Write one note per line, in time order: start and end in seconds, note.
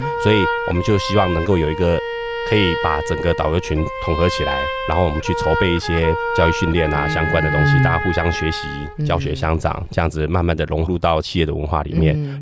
0.00 0.74 A#4
0.74 1.48 C5
1.50 3.75 A#4
3.76 5.24 C5
5.24 5.80 A#4
5.82 6.00 G#4
6.01 6.75 A#4
6.75 9.00 G#4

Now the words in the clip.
所以我们就希望能够有一个可以把整个导游群统合起来，然后我们去筹备一些教育训练啊嗯相关的东西，嗯大家互相学习、嗯教学相长，这样子慢慢的融入到企业的文化里面，嗯。